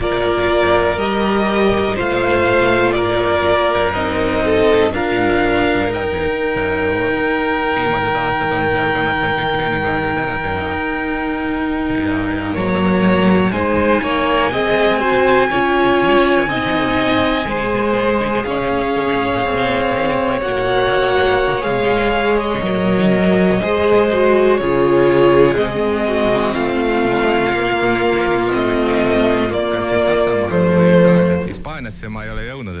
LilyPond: <<
  \new Staff \with { instrumentName = "violin" } { \time 4/4 \tempo 4 = 61 d''4 dis''4 f''4 d''4 | dis''4 f''4 g''2~ | g''1~ | g''8. ais''4 gis''2~ gis''16~ |
gis''2~ gis''8. f''4~ f''16~ | f''8. fis''4~ fis''16 f''8. dis''4~ dis''16~ | dis''4 cis''4 dis''4 f''4~ | f''4 dis''4 d''4 c''4 | }
  \new Staff \with { instrumentName = "violin" } { \time 4/4 ais'2 c''4 ais'4~ | ais'8 a'8 ais'2.~ | ais'1~ | ais'8. cis''4 c''8 cis''8 dis''8 c''8 cis''16~ |
cis''8. dis''4 c''4 cis''4~ cis''16~ | cis''1 | c''4 gis'4. fis'8 f'4~ | f'1 | }
  \new Staff \with { instrumentName = "viola" } { \time 4/4 f'4 g'4 f'2 | dis'4 f'4 dis'2~ | dis'1~ | dis'8. ais4 dis'4 gis'8 fis'8 f'16~ |
f'8. dis'4 gis'2~ gis'16~ | gis'8. fis'4~ fis'16 gis'4 ais'4 | gis'8 fis'8 f'4 c'2 | ais4 c'4 ais4 a4 | }
  \new Staff \with { instrumentName = "cello" } { \time 4/4 ais4 g4 a4 ais4 | c'4 d'4 dis'2 | dis2~ dis8. dis'4~ dis'16~ | dis'8. fis4 gis8 ais8 c'4 cis'16~ |
cis'8. c'4 gis4 cis'4 c'16~ | c'8. ais4~ ais16 gis4 fis4 | gis4 cis4 gis4 a4 | ais4 a4 ais4 f4 | }
>>